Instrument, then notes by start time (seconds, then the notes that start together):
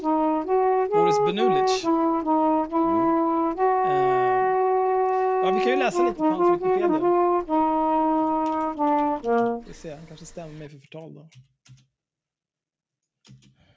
saxophone
0.00 D#4
0.44 F#4
0.88 G#4
1.34 F#4
1.80 E4
2.22 D#4
2.68 E4
3.54 F#4
5.89 F4
6.16 D#4
6.35 F4
6.58 F#4
6.79 F4
6.88 D#4
6.98 F4
7.45 D#4
8.74 D4
9.20 A#3